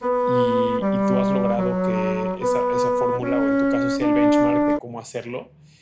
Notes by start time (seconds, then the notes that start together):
0.01 B3
0.80 G3
1.56 F#3
2.40 B3
3.20 C#4
3.99 D4